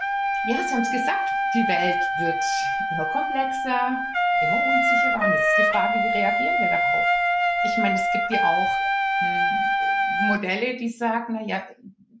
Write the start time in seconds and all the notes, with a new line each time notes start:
0.00 G5
4.14 F5
5.20 D#5
5.71 F5
8.31 G5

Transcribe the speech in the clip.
ja, Sie haben es gesagt, die Welt wird immer komplexer, immer unsicherer. Und jetzt ist die Frage, wie reagieren wir darauf? Ich meine, es gibt ja auch hm, Modelle, die sagen, na ja,